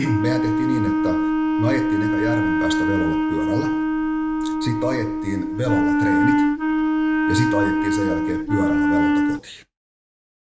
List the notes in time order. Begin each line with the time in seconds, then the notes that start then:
0.00 D#4
5.63 D4
6.56 D#4
8.44 D4